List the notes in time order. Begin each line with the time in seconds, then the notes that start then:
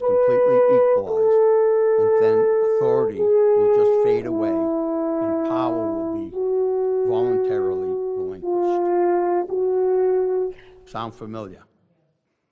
0.00 B4
1.07 A4
3.15 G#4
4.24 E4
6.32 F#4
8.42 F4
9.48 F#4